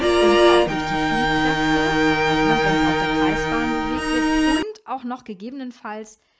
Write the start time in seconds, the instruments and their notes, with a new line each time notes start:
0.00 cello A#3, viola F4, violin D5 A#5
0.66 cello D#3, viola D#4, violin A#4 G5
3.97 cello D#4, violin A#5